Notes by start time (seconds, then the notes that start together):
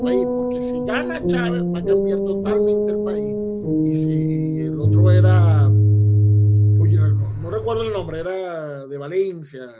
0.00 B3
1.22 F3
1.84 G3
2.43 G#3
3.63 D#3
4.82 G#2